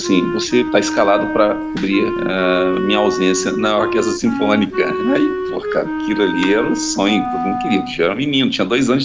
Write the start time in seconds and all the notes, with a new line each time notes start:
0.00 F4
0.46 D#4
1.89 F4
2.33 F#4
3.73 F4
4.20 C#4
4.70 F#4
5.59 G#4
5.82 D#4
7.03 B3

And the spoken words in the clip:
assim: você está escalado para cobrir a minha ausência na orquestra sinfônica. Aí, pô, cara, aquilo ali era um sonho, todo mundo queria. Eu era um menino, tinha dois anos